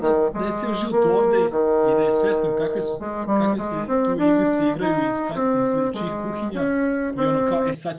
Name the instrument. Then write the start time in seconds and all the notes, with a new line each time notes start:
bassoon
0.00 D#3
0.33 G#3
0.91 A#3
1.50 D#3
2.99 G#3
3.26 G3
3.57 G#3
3.87 C4
4.17 D4
4.81 D#4
5.34 C4
5.93 G#3
6.53 C#4
7.16 C4